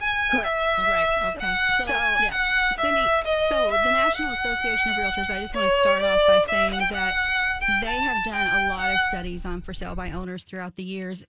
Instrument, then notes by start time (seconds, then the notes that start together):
violin
0.00 G#5
0.43 E5
1.39 F#5
1.87 G#5
2.30 F#5
2.77 E5
3.24 D#5
3.70 E5
4.15 F#5
5.54 C#5
5.99 D5
6.47 E5
6.72 F#5
6.80 G5
6.93 F#5
7.60 G5
7.85 A5
8.32 G5
8.77 F#5